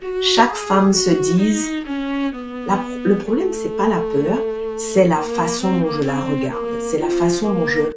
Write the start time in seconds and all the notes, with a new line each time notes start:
0.02 F#4
0.48 G#4
0.92 F#4
1.38 D#4
1.86 C#4
2.32 B3
3.26 A3
5.15 A#3
5.60 C4
5.84 A#3
6.03 C4
6.50 A#3
7.00 F3
7.42 A#3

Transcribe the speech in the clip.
chaque femme se dise, le problème, c'est pas la peur, c'est la façon dont je la regarde, c'est la façon dont je